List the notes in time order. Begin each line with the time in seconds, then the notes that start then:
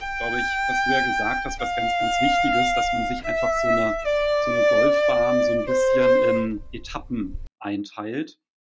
0.00 G5
1.58 F5
3.24 E5
4.04 D5
5.66 C5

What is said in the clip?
glaube ich, was du ja gesagt hast, was ganz, ganz wichtig ist, dass man sich einfach so eine, so eine Golfbahn so ein bisschen in Etappen einteilt